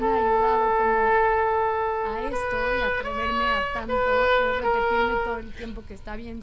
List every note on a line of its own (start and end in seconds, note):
0.00 2.31 A4
2.31 3.03 B4
3.03 3.80 C#5
3.88 4.62 B4
4.62 5.39 A#4